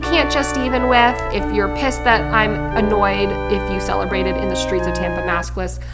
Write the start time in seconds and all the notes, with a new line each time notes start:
0.01 D4 F#4 A4 D5
0.65 C#4 E4 E5
1.35 D4 F#5
2.09 D3
2.70 G3 B4 G5
4.07 C4 D#4 C5
4.75 F3 G#5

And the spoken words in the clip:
can't just even with. If you're pissed that I'm annoyed if you celebrated in the streets of Tampa maskless,